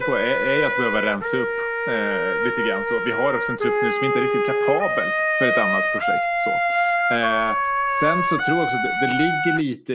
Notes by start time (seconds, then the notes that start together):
0.00 B4
1.20 A#4
3.59 G#4
4.79 D#5
6.00 F5
7.21 C#5
8.38 F#5